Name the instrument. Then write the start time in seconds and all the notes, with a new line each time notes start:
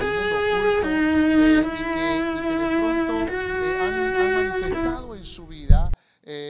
cello
0.00 G#4
0.82 D#4
1.62 E4
3.27 F#4
4.73 E4